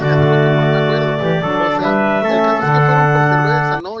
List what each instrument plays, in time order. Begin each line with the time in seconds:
0.00 double bass D3, saxophone A3, trumpet F#4, clarinet D5
1.21 double bass E3, trumpet G4
1.41 double bass F#3, saxophone D4, trumpet A4
1.81 double bass G3, trumpet B4, clarinet E5
2.21 double bass A3, saxophone C#4, trumpet A4
2.60 double bass D3, saxophone D4, clarinet F#5